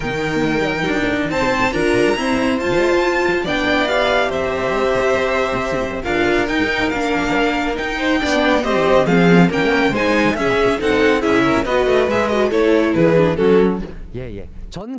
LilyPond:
<<
  \new Staff \with { instrumentName = "violin" } { \time 4/4 \tempo 4 = 139 g''2. a''4 | ais''2 a''2 | g''4 f''4 e''2~ | e''2 f''4 g''4 |
f''2 g''2 | dis''4 f''4 g''4 gis''4 | e''4 fis''4 e''4 dis''4 | e''8 dis''8 cis''4 b'4 a'4 | }
  \new Staff \with { instrumentName = "violin" } { \time 4/4 ais'2. c''4 | ais'4 c''2. | d''2 c''2~ | c''2 ais'2~ |
ais'2~ ais'8 c''8 d''4 | c''4 gis'4 ais'4 c''4 | gis'4 a'4 gis'8 ais'8 b'4~ | b'4 a'4 gis'4 fis'4 | }
  \new Staff \with { instrumentName = "viola" } { \time 4/4 dis'1 | f'4 c'4 f'2 | d'4 g'2.~ | g'2 f'4 dis'4 |
d'2 dis'4 d'4 | g'4 c'4 cis'4 dis'4 | cis'4 dis'4 e'4 fis'4 | gis'8 fis'8 e'4. d'8 cis'4 | }
  \new Staff \with { instrumentName = "cello" } { \time 4/4 dis2 d'4 c'4 | d'4 e'4 f'2 | b2 c'2~ | c'2 d'4 dis'4 |
ais2 dis'4 b4 | c'4 f4 ais4 gis4 | cis'4 c'4 cis'4 b8 a8 | gis4 a4 e4 fis4 | }
>>